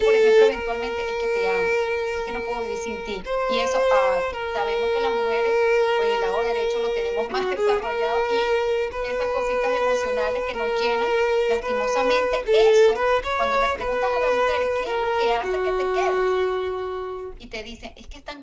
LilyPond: \new Staff \with { instrumentName = "violin" } { \time 4/4 \tempo 4 = 111 a'4 ais'2.~ | ais'2 c''2 | ais'1~ | ais'4. fis'8 gis'8 ais'4.~ |
ais'8 b'2. ais'8~ | ais'4. b'4. a'4 | b'8 cis''4 b'2 ais'8~ | ais'8 fis'2.~ fis'8 | }